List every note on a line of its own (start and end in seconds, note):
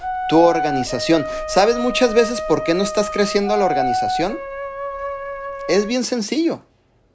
0.00 0.85 F#5
0.85 3.39 D#5
3.40 4.24 F#5
4.25 5.92 C#5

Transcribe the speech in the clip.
tu organización. ¿Sabes muchas veces por qué no estás creciendo la organización? Es bien sencillo